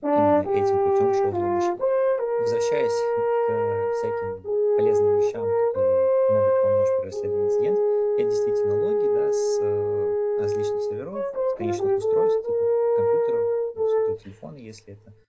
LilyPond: \new Staff \with { instrumentName = "horn" } { \time 4/4 \tempo 4 = 135 d'4 g'2 f'4 | c''4 ais'2.~ | ais'2 gis'2 | ais'4 c''2. |
gis'1~ | gis'1~ | gis'4 cis''8 c''8 f'8 g'8 a'4 | ais'2. a'4 | }